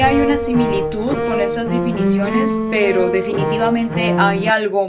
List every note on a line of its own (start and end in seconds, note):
0.00 0.54 A#3
0.54 1.10 D#3
1.13 1.67 A#3
1.67 1.95 F3
1.95 2.24 G3
2.24 2.79 A3
2.79 3.35 A#3
3.37 3.93 D#3
3.93 4.49 F3